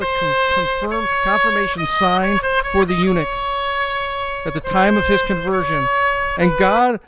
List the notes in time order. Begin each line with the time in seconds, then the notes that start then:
0.00 C5
0.90 C#5
1.77 D#5
2.22 C#5
2.42 C5
2.63 C#5
2.87 D#5
3.06 C#5
4.63 C5
5.51 C#5
6.40 B4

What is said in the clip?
a confirm, confirmation sign for the eunuch at the time of his conversion. And God